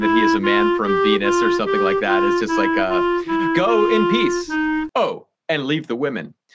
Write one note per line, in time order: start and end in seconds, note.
0.00 0.40 E4
0.40 0.80 F4
0.83 1.21 G4
1.21 1.61 F4
1.63 2.03 G4
2.05 2.44 F4
2.44 2.85 E4
2.86 3.24 F4
3.24 3.64 E4
3.64 4.45 F4
4.46 4.86 D#4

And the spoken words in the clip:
that he is a man from Venus or something like that. It's just like, uh, go in peace. Oh, and leave the women.